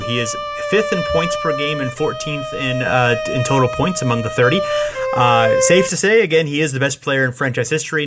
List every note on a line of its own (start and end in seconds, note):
0.00 1.95 D5
1.97 4.41 D#5
4.41 4.90 D5
4.94 5.89 C5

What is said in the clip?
He is fifth in points per game and fourteenth in in total points among the thirty. Uh, safe to say, again, he is the best player in franchise history.